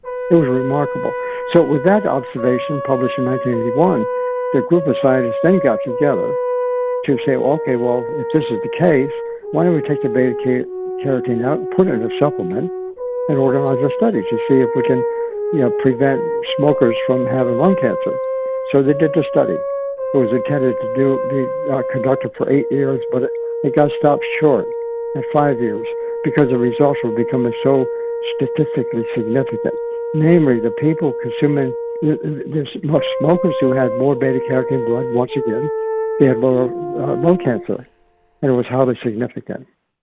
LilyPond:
\new Staff \with { instrumentName = "horn" } { \time 4/4 \tempo 4 = 51 b'2 cis''4 b'4 | cis''4 b'4 ais'2 | gis'4 fis'2 b'4 | ais'4 gis'8 ais'8 c''2 |
cis''4 c''2 ais'4~ | ais'1~ | ais'1 | c''4 ais'4 a'4 f'4 | }